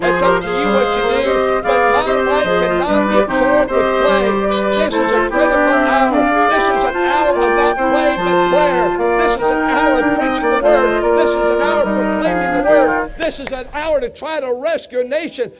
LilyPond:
<<
  \new Staff \with { instrumentName = "flute" } { \time 4/4 \tempo 4 = 147 c''4 f''2 dis''4 | f''4 dis''8 d''8 dis''4 d''4 | c''4 dis''4 d''2 | c''4 d''4 e''4 f''4 |
g''4 a''4 g''2 | a''2 f''4 g''4~ | g''2 f''8 dis''8 d''4~ | d''4 dis''4 f''4 g''4 | }
  \new Staff \with { instrumentName = "oboe" } { \time 4/4 gis'8 ais'8 c''2. | d''4 c''2 b'4 | g'4 c''2 b'4 | a'4 g'2 d''4~ |
d''8 c''4. d''4 c''4~ | c''2 d''4 ais'4~ | ais'4 dis''8 d''8 c''4 ais'4~ | ais'2 gis'4 g'8 f'8 | }
  \new Staff \with { instrumentName = "clarinet" } { \time 4/4 f'8 g'8 gis'2 g'4 | gis'4 g'4 gis'8 f'8 d'8 dis'16 g'16 | dis'4 g'2. | e'8 f'8 e'8 d'4 c'4 gis'8 |
g'4 f'8 e'16 f'4~ f'16 e'4 | f'2. dis'4~ | dis'2 f'2~ | f'4 dis'4. d'8 dis'4 | }
  \new Staff \with { instrumentName = "bassoon" } { \time 4/4 f4. g8 gis8 ais8 c'4 | b4 c'4 f4 g4 | c4 c'4 g2 | a4 b4 c'4 d'4 |
e'4 f'4 ais4 c'4 | f2 ais4 dis4 | dis'8 d'8 c'8 ais8 a4 ais4~ | ais8 gis8 g4 f4 dis4 | }
>>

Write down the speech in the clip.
It's up to you what you do. But my life cannot be absorbed with play. This is a critical hour. This is an hour of not play but prayer. This is an hour of preaching the word. This is an hour of proclaiming the word. This is an hour to try to rescue a nation.